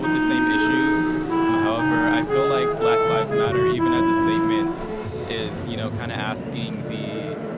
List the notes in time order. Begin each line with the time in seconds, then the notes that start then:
0.00 D#4
1.26 E4
1.74 D#4
2.25 G#4
2.77 A4
3.28 G#4
3.49 F#4
3.76 E4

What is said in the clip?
with the same issues. However, I feel like Black Lives Matter, even as a statement, is, you know, kind of asking the